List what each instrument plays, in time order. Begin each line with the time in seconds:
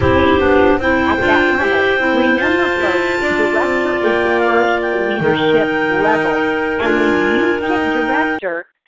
0.00 double bass C4, clarinet E4 G4 C5
0.39 double bass B3, clarinet D4
0.78 double bass C4, clarinet E4 C5 G5
1.19 double bass D4, clarinet F4
1.58 double bass E4, clarinet G4
1.97 double bass C4, clarinet E4
2.37 double bass F4, clarinet F4 A5
2.78 double bass E4
3.20 double bass D4, clarinet D5
3.60 double bass C4
4.00 double bass A#3, clarinet G5
4.39 clarinet F5
4.81 clarinet G5
5.20 double bass D#3, clarinet D#4 A#4
5.99 double bass D#4
6.79 double bass D4, clarinet F4 G#5
7.60 clarinet D#4 G5, double bass D#4